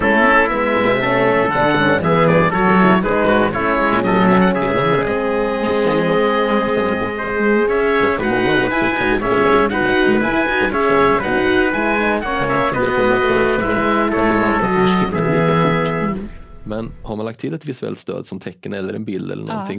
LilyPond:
<<
  \new Staff \with { instrumentName = "oboe" } { \time 4/4 \tempo 4 = 119 a'4 e''2 fis''4 | e''8 d''8 cis''4 b'4 cis''4 | dis''8 e''16 fis''16 e''4 dis''2~ | dis''2.~ dis''16 e''8.~ |
e''16 fis''4 gis''4 e''4 fis''8.~ | fis''16 gis''4 e''4 fis''4 gis''8.~ | gis''16 fis''8 e''8 dis''4.~ dis''16 e''4 | cis''4 dis''4 e''2 | }
  \new Staff \with { instrumentName = "trumpet" } { \time 4/4 e'2 a'2 | gis'4 a'4 gis'8 fis'8 e'4 | a'4 gis'2.~ | gis'2~ gis'16 c''4 cis''8.~ |
cis''16 b'2 cis''4 b'8.~ | b'4~ b'16 cis''4 b'4.~ b'16~ | b'16 cis''4 b'2~ b'8. | a'2 gis'2 | }
  \new Staff \with { instrumentName = "horn" } { \time 4/4 cis'4 b4 cis'4 d'8 cis'8 | b4 fis'8 e'8 dis'4 cis'4~ | cis'2 c'2~ | c'2~ c'16 gis'4.~ gis'16~ |
gis'16 fis'4 e'8 fis'8 gis'4 fis'8.~ | fis'16 e'8 fis'8 gis'4 fis'4 e'8 dis'16~ | dis'16 cis'4 fis'4.~ fis'16 e'4~ | e'4 fis'4 b2 | }
  \new Staff \with { instrumentName = "cello" } { \time 4/4 a4 gis4 a4 d4 | e4 fis4 gis4 a8 gis8 | fis4 cis4 gis2~ | gis2.~ gis16 cis'8.~ |
cis'16 dis'4 e'8 dis'8 cis'4 dis'8.~ | dis'16 e'8 dis'8 cis'4 dis'4 gis8.~ | gis16 ais4 b4 a8. gis4 | a8 gis8 fis4 e2 | }
>>